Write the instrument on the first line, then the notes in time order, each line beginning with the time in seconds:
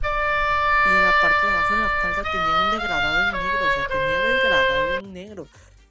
oboe
0.03 D5
2.23 D#5
2.78 F5
3.32 C#5
3.89 C5